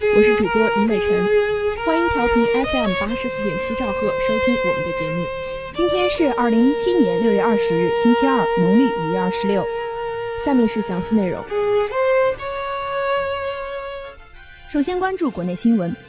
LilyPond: \new Staff \with { instrumentName = "violin" } { \time 4/4 \tempo 4 = 136 gis'4 ais'4 gis'2 | ais'2 dis''8 cis''8 c''4~ | c''1~ | c''4 d''4 ais'2~ |
ais'1~ | ais'1~ | ais'2 gis'4 c''4 | cis''1 | }